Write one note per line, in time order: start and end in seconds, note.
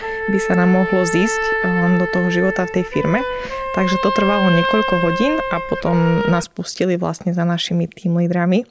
0.00 2.91 A4
2.91 3.49 B4
3.49 5.84 C5
5.84 6.43 A#4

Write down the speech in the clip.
by sa nám mohlo zísť do toho života v tej firme. Takže to trvalo niekoľko hodín a potom nás pustili vlastne za našimi team leadrami.